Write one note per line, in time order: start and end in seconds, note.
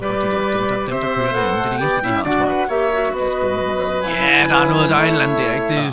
0.00 0.89 G3
0.00 1.30 G4
0.00 0.90 B4
0.00 0.90 D5
0.89 1.34 C4
0.89 1.79 C5
0.89 1.34 E5
1.30 1.56 B3
1.30 1.75 A4
1.30 1.77 F#5
1.57 1.79 A3
1.77 2.02 B3
1.77 2.00 G4
1.77 2.02 D5
1.77 2.22 G5
2.02 2.23 C#4
2.02 2.24 E4
2.02 2.24 E5
2.23 2.68 D4
2.23 2.68 F#4
2.23 2.46 D5
2.23 2.69 F#5
2.47 2.67 B4
2.67 3.11 A#3
2.67 2.91 G4
2.67 3.12 C#5
2.67 3.14 E5
2.92 4.04 F#4
3.11 4.01 B3
3.11 4.92 B4
3.11 4.01 D#5
4.01 5.80 E4
4.01 4.46 E4
4.01 4.90 G#5
4.46 4.91 E3
4.92 5.80 A3
4.92 5.80 C#5
4.92 5.80 E5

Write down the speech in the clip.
for, de der. Dem, der, dem, der kører derinde. Det er det eneste, de har, tror jeg. Det, deres bonus må være udregnet. Ja, der er noget, der er et eller andet der, ikke? Det ja.